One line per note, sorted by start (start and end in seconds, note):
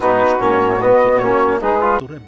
0.00 0.38 B3
0.00 0.39 D#4
0.00 1.57 F#4
0.00 0.41 B4
0.39 0.80 A#3
0.39 0.79 C#4
0.39 0.81 C#5
0.81 1.21 B3
0.81 1.22 B3
0.81 1.18 D#5
1.18 1.62 A#3
1.18 1.61 C#4
1.18 1.59 C#5
1.61 2.00 G#3
1.61 1.80 D#4
1.61 2.00 G#4
1.61 2.00 B4
1.80 2.00 F4